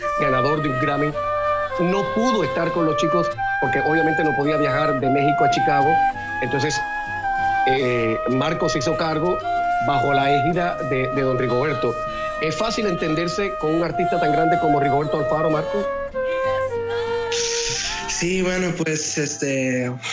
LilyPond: \new Staff \with { instrumentName = "flute" } { \time 4/4 \tempo 4 = 108 d''4 dis''4 d''4 c''4~ | c''4 d''4 g''2 | dis''4 f''4 g''4 gis''4~ | gis''4 g''4 dis''2~ |
dis''4 f''2 dis''4~ | dis''1~ | dis''4 f''2 dis''4 | cis''4 c''4 ais'2 | }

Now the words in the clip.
ganador de un Grammy. No pudo estar con los chicos porque obviamente no podía viajar de México a Chicago. Entonces, eh, Marcos se hizo cargo bajo la égida de don Rigoberto. ¿Es fácil entenderse con un artista tan grande como Rigoberto Alfaro, Marcos? Sí, bueno, pues este